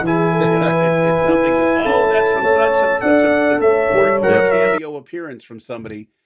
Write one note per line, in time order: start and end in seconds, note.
0.00 1.19 E3
0.00 2.43 E4
0.00 0.32 G#4
0.00 1.84 G#5
0.32 0.62 A4
0.62 1.81 B4
1.24 1.84 E4
1.82 2.42 C#4
1.82 2.41 A4
1.82 3.00 A5
2.41 3.01 A3
2.41 4.21 A4
2.41 3.00 C#5
3.00 3.60 D4
3.00 3.61 D5
3.00 3.60 F#5
3.60 3.89 A3
3.60 4.78 C#5
3.60 4.20 E5
3.92 4.21 G3
4.21 4.78 F#3
4.21 4.78 A#4
4.21 4.50 F#5
4.50 4.78 E5